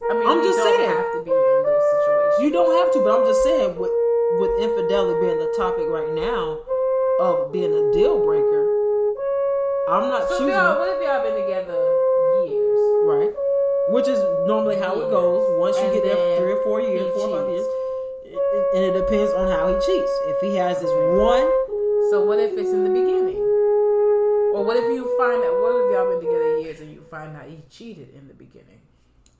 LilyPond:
\new Staff \with { instrumentName = "horn" } { \time 4/4 \tempo 4 = 72 ais'4. c''8 d''4 c''4~ | c''8 ais'2.~ ais'8 | c''4 gis'2 cis''4~ | cis''2 c''4 gis'4 |
cis''2 c''2~ | c''2 cis''2~ | cis''4 c''4 gis'4 fis'4 | gis'4. ais'8 b'4. ais'8 | }